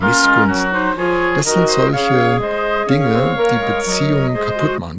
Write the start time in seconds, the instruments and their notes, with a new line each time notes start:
0.00 bassoon A#3, clarinet C#4, oboe F4, flute A#4
0.23 bassoon G#3
0.47 bassoon F#3, oboe F#4
0.71 clarinet D#4, flute C5
0.95 bassoon F3, clarinet F4, oboe G#4, flute C#5
1.45 bassoon D#3, clarinet F#4, oboe A#4, flute D#5
1.67 oboe C5
1.91 bassoon C#3, clarinet G#4, oboe C#5, flute F5
2.38 bassoon G#3, oboe C5, flute D#5
2.85 bassoon C#4, oboe C#5, flute F5
3.13 bassoon C4
3.35 bassoon A#3, clarinet A#4
3.59 bassoon G#3
3.85 bassoon F#3, flute D#5
4.32 bassoon G#3, clarinet G#4, oboe C5
4.55 clarinet F#4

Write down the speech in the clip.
Missgunst. Das sind solche Dinge, die Beziehungen kaputt machen.